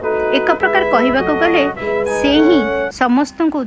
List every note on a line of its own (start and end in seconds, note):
0.00 0.58 A3
0.00 0.60 D#4
0.00 0.58 F#4
0.00 0.59 B4
0.58 1.16 G#3
0.58 1.18 E4
0.58 1.16 B4
0.58 1.16 E5
1.16 1.76 F#3
1.16 1.76 F#4
1.16 1.74 A4
1.16 1.74 D#5
1.75 2.32 G#3
1.75 2.06 E4
1.75 2.34 B4
1.75 2.05 E5
2.05 2.35 D#4
2.05 2.32 G#5
2.32 2.90 A3
2.32 2.91 C#4
2.32 2.91 C#5
2.32 2.91 F#5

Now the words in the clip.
ଏକ ପ୍ରକାର କହିବାକୁ ଗଲେ ସେ ହିଁ ସମସ୍ତଙ୍କୁ